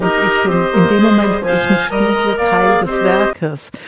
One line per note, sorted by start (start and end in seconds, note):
0.00 0.46 D#4
0.00 0.94 G4
0.00 0.49 A#4
0.00 1.42 D#5
0.46 0.70 C4
0.46 1.45 C5
0.72 0.95 A#3
0.95 1.18 G#3
0.95 1.44 G#4
1.21 1.40 G3
1.40 1.88 F3
1.40 1.89 C5
1.40 1.90 F5
1.40 1.89 G#5
1.89 2.13 G3
1.89 2.61 A#4
1.89 2.37 D#5
1.89 2.37 A#5
2.13 2.37 G#3
2.37 2.83 A#3
2.37 2.84 D5
2.37 2.85 F5
2.62 2.86 G#4
2.83 3.31 C4
2.83 3.33 G4
2.83 3.33 C5
2.83 3.33 D#5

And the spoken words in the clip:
Und ich bin in dem Moment, wo ich mich spiegle, Teil des Werkes.